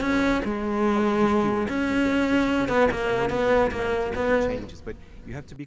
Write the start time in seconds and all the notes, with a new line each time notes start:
0.00 C#4
0.44 G#3
1.68 C#4
2.68 B3
2.90 A#3
3.29 B3
3.71 A#3
4.15 B3